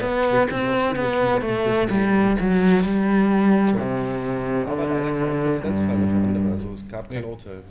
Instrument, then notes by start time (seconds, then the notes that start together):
cello
0.00 B3
0.50 C4
0.95 B3
1.41 A3
1.90 G3
2.39 F#3
2.83 G3
3.77 C3
4.67 D3
5.63 G2